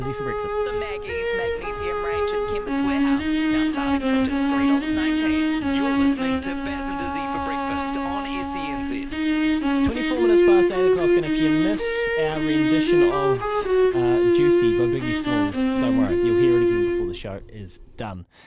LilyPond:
\new Staff \with { instrumentName = "viola" } { \time 4/4 \tempo 4 = 112 gis'2 ais'4 gis'4~ | gis'4 cis'4 dis'4 cis'8 c'8 | cis'4 dis'4. cis'4 c'8 | cis'1~ |
cis'4 dis'4 cis'8 dis'8 f'4 | fis'8 f'8 dis'4 ais'4 dis'4 | f'8 g'8 gis'8 fis'8 f'2 | dis'8 d'8 c'4 f'2 | }